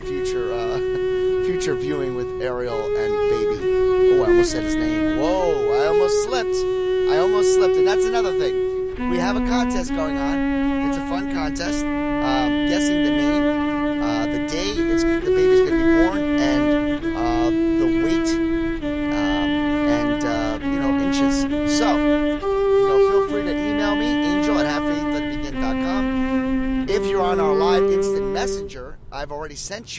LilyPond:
\new Staff \with { instrumentName = "viola" } { \time 4/4 \tempo 4 = 67 fis'2. gis'4 | fis'8. f'16 dis'4 gis'4 fis'4~ | fis'2 b4 cis'4~ | cis'4 d'2.~ |
d'8 e'8 fis'8 e'8 d'4 e'4~ | e'4 d'2 cis'4 | d'4 g'4 d'2~ | d'8 c'4. g2 | }